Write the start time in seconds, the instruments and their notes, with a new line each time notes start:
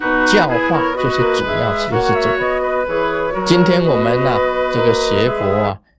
0.00 bassoon B2, clarinet D#4, oboe F#4, flute B4
0.46 bassoon B3, clarinet E4, oboe G#4
0.71 oboe A#4, flute C#5
0.93 clarinet F#4, oboe B4, flute D#5
1.19 bassoon A#3
1.41 bassoon G#3, clarinet G#4, flute E5
1.88 bassoon A#3, clarinet F#4, oboe C#5, flute F#5
2.14 flute E5
2.37 bassoon B3, flute D#5
2.62 oboe B4
2.87 bassoon E3, clarinet G#4, flute C#5
3.30 bassoon F#3, clarinet F#4, oboe A#4
3.83 bassoon B2, oboe B4, flute D#5
4.30 bassoon B3
4.76 bassoon A#3
5.24 bassoon G#3, clarinet G#4, flute E5